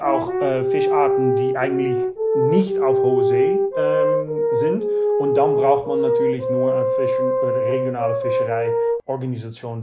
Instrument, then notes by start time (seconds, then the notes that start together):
horn
0.02 E4
0.26 F#4
0.54 G4
1.59 F#4
2.16 A4
2.65 G4
3.71 C5
4.26 A#4
4.77 G#4
5.84 A#4
6.38 C5
7.97 C#5
8.21 C5
8.48 A#4